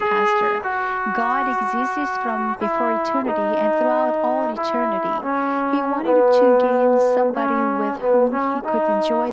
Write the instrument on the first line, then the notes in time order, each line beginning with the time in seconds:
trombone
0.00 G#4
0.63 F#4
2.60 E4
3.27 D#4
4.56 E4
5.22 C#4
6.05 B3
7.33 C#4
7.99 B3
8.30 C#4
8.64 D#4